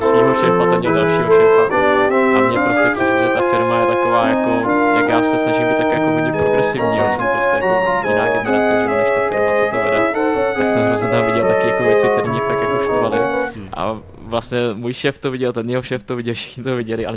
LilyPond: <<
  \new Staff \with { instrumentName = "trumpet" } { \time 4/4 \tempo 4 = 142 a'2 b'4 c''4 | d''4 e''4 f''4 g''4 | gis''2. f''4 | g''2. gis''4 |
ais''4 gis''4 ais''4 gis''4 | fis''4 e''4 dis''4 e''4 | fis''2 e''4 dis''4~ | dis''4 cis''2 fis''4 | }
  \new Staff \with { instrumentName = "horn" } { \time 4/4 e'4 a'4 gis'4 a'4 | g'2 d''4 c''4~ | c''2. ais'4~ | ais'2. b'4 |
dis''4 cis''2 c''8 cis''8 | dis''4 cis''4 c''4 cis''4 | c''8 cis''8 dis''4 cis''2 | c''4 gis'2 cis''8 b'8 | }
  \new Staff \with { instrumentName = "trombone" } { \time 4/4 c'2 e'2 | d'4 c'4. gis'8 g'4 | f'2 dis'4 f'4 | dis'1 |
cis'8 fis'8 f'4 fis'8 f'8 dis'4 | gis'1 | a'4 gis'2 a'4 | gis'8 fis'8 e'4. dis'8 cis'4 | }
  \new Staff \with { instrumentName = "tuba" } { \time 4/4 a4 f4 e4 a4 | b4 c'4 d'4 e'4 | f'2 c'4 d'4 | dis'2 dis4 gis4 |
ais8 b8 cis'4 fis4 gis8 ais8 | c'4 cis'4 gis4 cis'8 e'8 | dis'8 cis'8 c'4 cis'4 fis4 | gis4 cis4 cis'8 b8 ais4 | }
>>